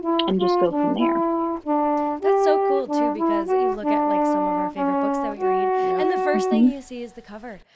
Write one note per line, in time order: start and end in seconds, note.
0.00 0.31 E4
0.36 0.67 F4
0.68 0.96 D4
0.96 1.58 E4
1.62 2.19 D4
2.19 2.82 G4
2.85 3.16 D4
3.16 3.44 E4
3.44 3.75 F#4
3.80 4.72 D4
4.72 5.34 C#4
5.36 6.61 F#4